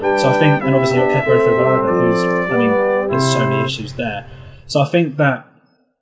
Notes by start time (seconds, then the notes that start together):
0.00 G3 D4 B4 G5
0.60 C4 E4 G4 E5
0.90 B3 D4
1.23 A3 C4 A4
1.56 G3
1.86 F3 D5
2.47 G3 B3 G4
3.07 C3 E4 C5